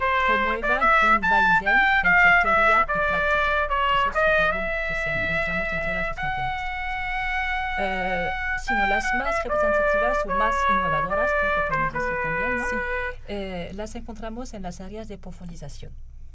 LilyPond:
\new Staff \with { instrumentName = "trumpet" } { \time 4/4 \tempo 4 = 146 c''4. d''8 e''4 a''4 | g''4 f''4 e''4 d''4~ | d''4 cis''4 dis''4 e''4~ | e''2. fis''4~ |
fis''1~ | fis''4 g''4 fis''8 e''8 d''4~ | d''4 cis''2 d''4~ | d''8 c''8 b'2. | }